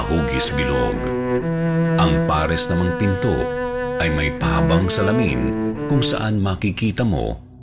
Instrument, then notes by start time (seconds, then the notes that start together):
cello
0.00 A#3
0.50 B3
0.95 B2
1.41 E3
2.35 B3
4.40 E3
4.82 A3
5.30 A2
5.75 D3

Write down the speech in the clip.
hugis bilog. Ang pares namang pinto ay may pahabang salamin kung saan makikita mo